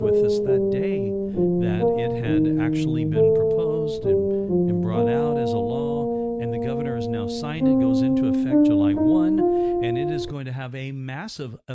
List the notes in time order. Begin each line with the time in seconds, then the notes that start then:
0.00 G#3
0.44 G3
1.36 F3
1.79 A#3
2.25 D#3
3.13 A3
4.03 G3
4.48 F3
4.93 A#3
7.60 C4
8.49 D4
8.96 D#4
9.37 F4